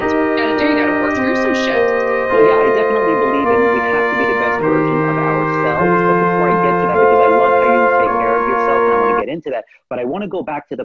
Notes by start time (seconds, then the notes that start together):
0.00 D#4 G4 A#4 D#5
0.58 D4
1.15 C4 C5
1.73 A#3
2.29 A3 F4
3.43 A#3 A#4 D5
4.58 D#3 G4 C5
5.77 F3 F4 A4
6.91 A3 C5 F5
8.06 A#3 A#4 C#5